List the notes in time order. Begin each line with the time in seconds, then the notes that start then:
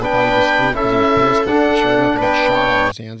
0.00 B3 D4 B4 G5
0.73 C#4 E4 A4 E5
1.46 D4 F#5
2.17 B3 B4 G5
2.55 C#5